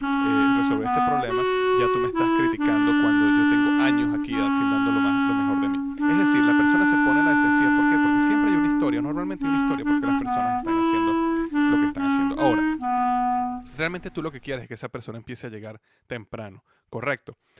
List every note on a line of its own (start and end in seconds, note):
0.01 0.82 C#4
0.82 1.24 B3
1.27 2.12 F#4
2.12 2.54 E4
2.57 4.27 D4
4.28 5.97 C#4
5.97 9.37 D4
9.37 9.80 C#4
9.81 9.99 D4
9.99 10.21 C#4
10.22 10.63 B3
10.63 11.48 E4
11.49 11.92 D4
11.94 12.33 C#4
12.33 12.76 D#4
12.78 13.63 B3